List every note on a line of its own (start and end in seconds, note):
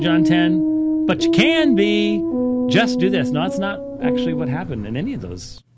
0.00 1.13 D#4
1.18 2.31 E4
2.31 3.43 B3
3.43 3.99 C#4
4.01 4.58 B3